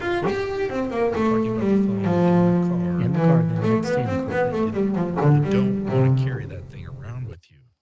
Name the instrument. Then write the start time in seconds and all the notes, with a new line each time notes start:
double bass
0.00 F4
0.26 G4
0.69 C4
0.91 A#3
1.15 A3
1.59 G3
2.04 F3
3.15 E3
3.62 A3
3.83 B3
4.05 C4
4.31 B3
4.52 A3
4.73 G3
4.95 F3
5.20 D3
5.43 G3
5.88 C3